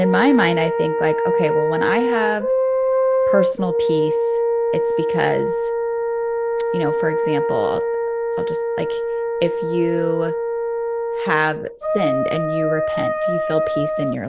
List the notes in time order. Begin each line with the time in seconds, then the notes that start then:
0.00 A#4
2.39 C5
3.57 A#4
11.81 D#5